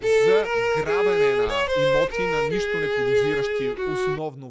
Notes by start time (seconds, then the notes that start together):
0.02 A4
0.43 A#4
0.86 G#4
1.49 C#5
1.67 C5
2.10 A#4
2.50 G#4
3.77 F#4